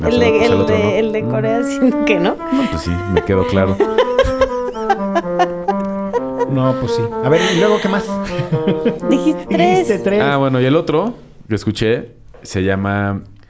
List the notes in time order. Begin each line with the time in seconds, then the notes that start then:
0.00 D3
1.40 C#4
1.88 D4
2.38 E4
2.84 F4
3.31 B3
3.53 G3
3.78 A3
3.99 B3
4.24 C4
4.46 B3
4.73 A3
4.96 G3
5.22 F3
5.67 G3
6.14 C3
6.61 C4
6.85 A#3
7.09 A3
7.54 A#3
7.82 A3
8.05 G3
8.27 F3
8.50 D#3
9.00 F3
9.44 A#2